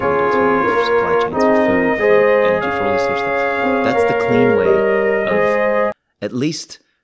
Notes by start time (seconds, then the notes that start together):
0.00 C#4 F4 G#4 C#5
0.32 C4
0.63 A#3 A#4
1.31 C4 D#4 G#4 D#5
1.65 A#4
1.97 G#3 G#4 C5
2.60 C#4 C#5 F5
3.63 C4
3.93 A#3 A#4
4.28 G#3
4.63 G3 D#5
5.27 G#3 G#4 C5